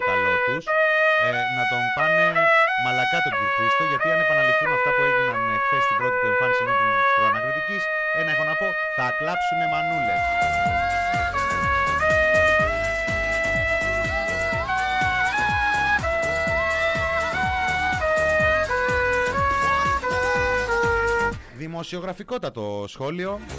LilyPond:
\new Staff \with { instrumentName = "trumpet" } { \time 4/4 \tempo 4 = 90 b'4 dis''4 fis''4 dis''8 e''8 | fis''4 cis''4 dis''4 b'4 | cis''4 b'4 cis''4 dis''4~ | dis''2 f''2~ |
f''4 cis''4 dis''4 e''4~ | e''2 fis''4 gis''4 | e''2 fis''4 dis''4 | b'4 cis''4 b'4 ais'4 | }